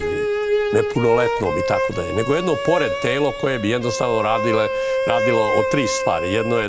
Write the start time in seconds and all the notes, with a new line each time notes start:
0.00 G#4
0.94 A#4
1.43 C5
1.91 C#5
3.81 C5